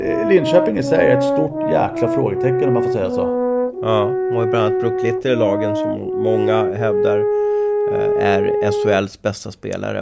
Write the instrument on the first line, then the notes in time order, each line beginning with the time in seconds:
horn
0.00 E4
0.35 D#4
0.76 C#4
1.49 D#4
1.87 E4
2.24 F#4
3.01 B3
3.73 F#4
5.24 D#4
6.01 F#4
6.74 G#4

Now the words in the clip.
Linköping i sig är ett stort jäkla frågetecken om man får säga så. Ja, de har ju bland annat Brook Litter i lagen som många hävdar eh, är SHLs bästa spelare.